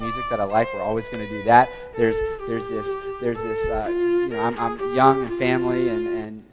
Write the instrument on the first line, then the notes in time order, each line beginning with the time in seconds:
viola
0.00 D5
0.49 C5
0.97 B4
1.93 A4
2.39 G4
3.34 A4
3.85 F4
4.30 A#4
4.57 G#4
4.78 G4
5.27 F4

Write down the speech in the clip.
music that I like. We're always going to do that. There's, there's this, there's this uh, you know, I'm, I'm young and family, and, and,